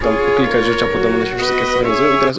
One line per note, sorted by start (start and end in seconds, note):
0.00 0.45 C#4
0.00 0.90 F4
0.00 0.47 G#4
0.00 1.36 C#5
0.45 0.92 A#3
0.45 1.39 A#4
0.92 1.38 F#3
0.92 1.84 F#4
1.38 1.84 B3
1.38 1.84 B4
1.38 1.84 D#5
1.84 2.30 C#4
1.84 2.30 G#4
1.84 2.30 C#5
1.84 2.30 E5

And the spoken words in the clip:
tam poklikać rzeczy, a potem one się wszystkie synchronizują. I teraz